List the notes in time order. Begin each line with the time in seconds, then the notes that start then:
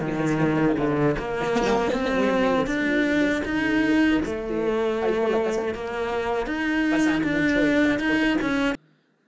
0.00 D#3
0.77 D3
1.18 A#3
1.91 C4
2.66 D4
3.45 D#4
4.25 A3
5.74 A#3
6.46 D#4
7.23 D4
7.99 D#4
8.41 C#4